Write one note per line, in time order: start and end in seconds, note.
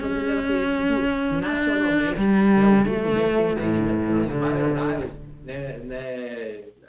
0.00 1.42 C#4
1.42 2.14 D4
2.17 2.85 G3
2.85 3.56 A3
3.60 4.29 A2
4.29 5.00 D3